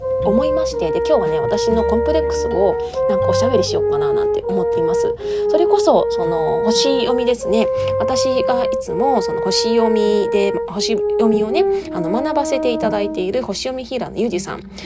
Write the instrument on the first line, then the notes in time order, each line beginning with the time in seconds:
horn
0.00 C5
0.73 A#4
2.93 C5
3.66 G#4
4.42 A#4
5.19 G#4
5.90 A#4
7.39 C5
8.86 A#4
10.75 G#4
11.46 G4
11.81 D#4